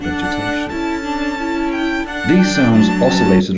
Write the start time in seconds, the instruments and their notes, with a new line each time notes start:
0.00 viola D4, cello D4, violin A4 F#5
0.69 cello C#4, viola E4, violin A5
1.03 viola D4
1.40 viola E4
1.71 violin G5
2.04 cello D4, viola D4, violin F#5
2.37 violin G5
2.72 cello F#3, violin A5
3.07 viola C#4